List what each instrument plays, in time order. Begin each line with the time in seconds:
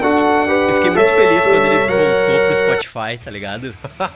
0.00 tuba D4, trombone F#4, horn A4, trumpet F#5
0.47 trombone G4, horn B4
0.94 tuba A3, trombone A4, horn C#5, trumpet E5
1.44 tuba G3
1.87 tuba F#3, trombone A#4, trumpet F#5